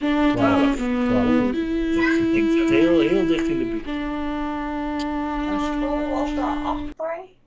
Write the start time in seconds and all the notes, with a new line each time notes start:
0.01 D4
0.37 C#4
0.78 B3
1.53 E4
3.85 D4